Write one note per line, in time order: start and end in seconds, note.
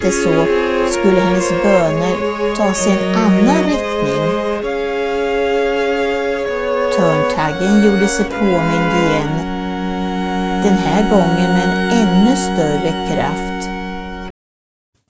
0.00 0.47 C#4
0.00 1.83 F4
0.00 0.90 G#4
0.00 2.74 C#5
0.47 0.94 C4
0.90 1.85 A#3
0.90 1.36 A#4
1.38 1.83 C5
1.83 2.78 G#3
1.83 2.76 G#4
1.83 3.67 C#5
2.74 3.70 F#3
2.74 3.66 A#4
2.74 4.59 D#5
3.66 4.62 G#3
3.66 7.35 G#4
3.66 4.62 C5
4.62 6.47 C#4
4.62 8.29 C#5
4.62 6.44 F5
6.44 7.37 B3
6.44 7.37 C#5
7.37 8.29 A#3
7.37 14.30 C#4
7.37 8.29 F#5
8.29 9.27 G#3
8.29 9.22 B4
8.29 9.22 F5
9.22 14.30 F#3
9.22 14.30 A#4
9.22 14.30 F#5